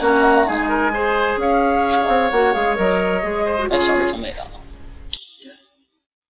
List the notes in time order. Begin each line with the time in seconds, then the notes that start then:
0.00 A#3 C#4 F#4 A#5
0.45 G#3 D#4 G#4 G#5
0.69 A#4
0.93 G#4 C5
1.36 C#4 C#5 F5
2.08 C4
2.30 A#3 F#4 F#5
2.53 G#3 G#4 F5
2.75 F#3 A#4 D#5
3.22 G#3 G#4
3.45 C5
3.58 F#4
3.68 C#3 F4 G#4 C#5